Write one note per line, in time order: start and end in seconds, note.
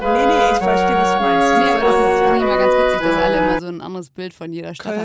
0.00 0.59 G#3
0.00 0.62 G#4
0.00 0.59 B4
0.00 0.59 F5
0.59 1.18 F#3
0.59 1.20 A#4
0.59 2.40 C#5
0.59 1.18 F#5
1.18 1.78 C#4
1.18 1.80 G#4
1.18 1.78 F5
1.79 2.39 A#3
1.79 2.99 F#4
1.79 2.39 F#5
2.39 2.99 B3
2.39 3.59 B4
2.39 2.99 D#5
2.99 3.59 E3
2.99 3.29 E4
2.99 3.59 G#5
3.29 3.59 D#4